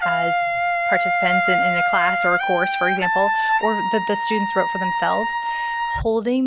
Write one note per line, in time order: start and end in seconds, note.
0.00 2.39 F5
2.39 2.99 G5
3.01 3.60 A5
3.60 6.00 A#5